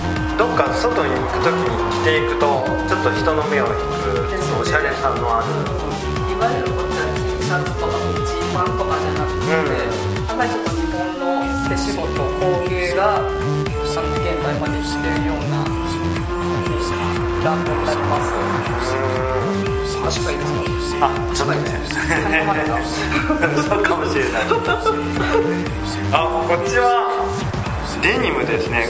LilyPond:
\new Staff \with { instrumentName = "clarinet" } { \time 4/4 \tempo 4 = 70 dis'4. fis'8 f'4 dis'4 | gis'2. fis'4~ | fis'4 gis'4 fis'2 | e'8 dis'8 cis'4 fis'4 g'4 |
a'4 d'4 e'4 f'4~ | f'2~ f'8 g'4 f'8~ | f'4. dis'2~ dis'8~ | dis'4 d'4 dis'8 f'8 g'4 | }